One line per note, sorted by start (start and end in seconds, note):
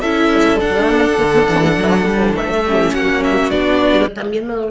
0.00 0.60 C#4
0.00 0.59 E4
0.00 2.63 A4
0.00 0.58 E5
0.59 2.63 D4
0.59 1.17 D4
0.59 2.35 F#5
1.17 1.47 D3
1.48 1.77 E3
1.77 2.05 F#3
2.05 2.33 G3
2.33 2.92 A3
2.33 2.93 E5
2.63 3.50 C#4
2.63 2.92 G4
2.93 3.51 A#3
2.93 4.08 F#4
2.93 3.22 F#5
3.23 3.50 E5
3.50 4.08 B3
3.50 4.08 D4
3.50 4.08 D5